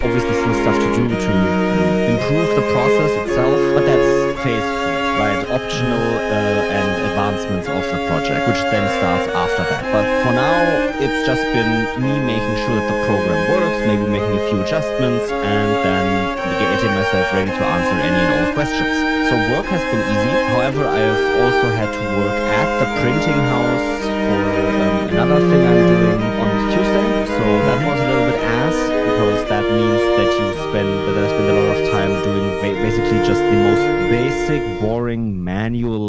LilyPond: <<
  \new Staff \with { instrumentName = "violin" } { \time 4/4 \tempo 4 = 55 ais'4 dis''2 cis''4 | f''4 gis''2 f''4~ | f''8 fis''8 gis''4 g''4 gis''4~ | gis''4 dis''4 f''4 g''4 |
gis''4 g''4 gis''4 g''4 | f''2 dis''4 d''4 | dis''4 f''4 dis''4 d''4 | dis''2 f''2 | }
  \new Staff \with { instrumentName = "violin" } { \time 4/4 f'4 ais'4 c''4 gis'4 | cis''4 dis''2 cis''4~ | cis''4 c''4 ais'4 c''4~ | c''2 cis''2 |
c''4 ais'4 c''4 g'4 | c''4 ais'2 gis'4 | ais'4 b'8 ais'4 gis'8 ais'4~ | ais'1 | }
  \new Staff \with { instrumentName = "viola" } { \time 4/4 cis'4 dis'4 gis'4 f'4 | gis'1 | ais'4 dis'2.~ | dis'4 gis'2 ais'4 |
dis'1~ | dis'4 d'4 dis'4 f'4 | dis'4. d'8 dis'4 f'4 | g'2 f'2 | }
  \new Staff \with { instrumentName = "cello" } { \time 4/4 ais8 gis8 fis4 gis4 cis4 | cis'4 c'2 cis'4 | c'8 ais8 c'8 d'8 dis'4 gis4~ | gis2 cis'4 c'8 ais8 |
c'8 d'8 dis'4 c'4 ais4 | gis2 g4 f4 | g4 gis8 ais8 b4 ais4 | dis2 d2 | }
>>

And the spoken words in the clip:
obviously still stuff to do to mm, improve the process itself, but that's phase three, right? Optional uh, and advancements of the project, which then starts after that. But for now, it's just been me making sure that the program works, maybe making a few adjustments, and then getting myself ready to answer any and all questions. So work has been easy. However, I have also had to work at the printing house for um, another thing I'm doing on Tuesday. So that was a little bit ass because that means that you spend that I spend a lot of time doing va- basically just the most basic, boring manual